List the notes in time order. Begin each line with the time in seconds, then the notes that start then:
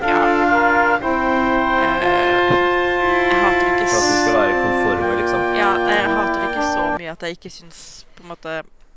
0.00 D4 F4 A4 F5
0.46 F4 A#4
0.98 C4 E4 C5 G5
1.98 F4 A5
2.99 E4
3.99 D4 D5
4.48 C4
4.99 A#3 G5
6.00 E4
6.52 D4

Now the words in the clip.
ja. Eh, jeg hater det ikke For at vi skal være konforme, liksom. Ja, jeg hater det ikke så mye at jeg ikke syns på en måte